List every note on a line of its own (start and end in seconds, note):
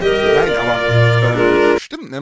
0.00 0.22 G3
0.00 0.45 G4
0.00 1.36 A#4
0.00 0.45 D#5
0.24 0.44 A3
0.44 0.88 A#3
0.44 1.33 F4
0.44 1.35 D5
0.88 1.33 A#2
1.33 1.78 G#3
1.33 1.77 D4
1.33 1.78 F4
1.33 1.78 A#4